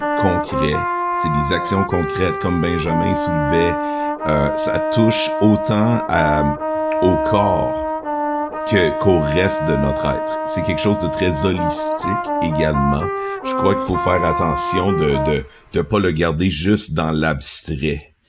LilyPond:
\new Staff \with { instrumentName = "trombone" } { \time 4/4 \tempo 4 = 125 d'4 c'8 f'2~ f'8 | g'2 d'2~ | d'8. dis'2.~ dis'16~ | dis'8. d'4 dis'2~ dis'16~ |
dis'8. d'4 dis'2~ dis'16~ | dis'1 | d'8 dis'8 f'8 d'8 dis'8 f'8 g'4 | c'4 f'2 g'8 dis'8 | }